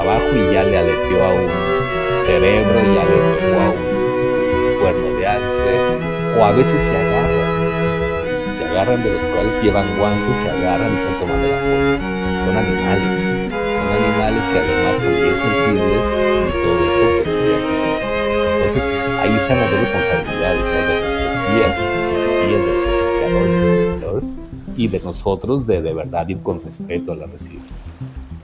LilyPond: <<
  \new Staff \with { instrumentName = "violin" } { \time 4/4 \tempo 4 = 80 d''2 e''4 d''4 | cis''4 b'2 dis''4 | e''2. fis''4~ | fis''2. f''4 |
fis''2 f''4 fis''4 | f''4 dis''4 cis''4 dis''4~ | dis''4 f''4 g''4 gis''8 g''8 | f''4. dis''8 cis''4 c''4 | }
  \new Staff \with { instrumentName = "violin" } { \time 4/4 a'4 b'4 cis''4. b'8~ | b'8 ais'8 fis'2 b'4~ | b'1~ | b'2 ais'4 gis'4 |
ais'2 b'4 ais'4 | gis'8 cis''8 c''4 ais'4 gis'8 ais'8 | c''4 cis''2 dis''4~ | dis''8 cis''8 c''4. ais'4 a'8 | }
  \new Staff \with { instrumentName = "viola" } { \time 4/4 fis'2 g'8 fis'4 g'8~ | g'8 fis'16 e'16 dis'2 fis'4 | gis'2. dis'4~ | dis'2 cis'2~ |
cis'2 gis'4 cis'8 dis'8 | f'16 fis'16 gis'4 fis'8 f'4 dis'4 | gis'2 ais'4 gis'4~ | gis'8 ais'8 f'2. | }
  \new Staff \with { instrumentName = "cello" } { \time 4/4 d'4 b4. ais8 b8 g8 | e8 fis8 b,2 b4 | e2. b4~ | b4 gis4 cis'4 cis4 |
fis2 gis4 ais8 c'8 | cis'4 gis4 ais4 c'4 | gis4 cis'4 c'8 ais8 c'4 | cis'4 a4 ais4 f4 | }
>>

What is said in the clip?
abajo y ya le aleteó a un cerebro, ya le pegó a un cuerno de alce, o a veces se agarran, se agarran de los corales, llevan guantes, se agarran y están tomando la foto. Son animales, son animales que además son bien sensibles y todo esto pues obviamente los afecta. Entonces ahí están las dos responsabilidades, ¿no? De nuestros guías, de los guías, de los certificadores, de los capacitadores y de nosotros de de verdad ir con respeto a la recibe.